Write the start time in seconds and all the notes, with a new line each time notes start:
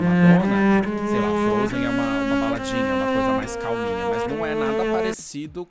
0.00 F3
0.40 G3
0.84 G#3
1.71 C#4
2.57 C4
3.43 A#3
4.29 A3